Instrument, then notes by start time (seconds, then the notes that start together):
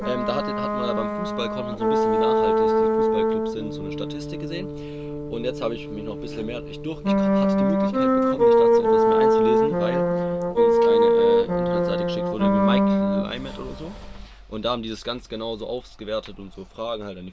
bassoon
0.00 G#3
1.78 A3
3.54 D3
7.04 G3
7.91 C4
8.37 A#3
8.81 A3
9.69 F3
10.54 A#3
11.47 F3
12.38 G3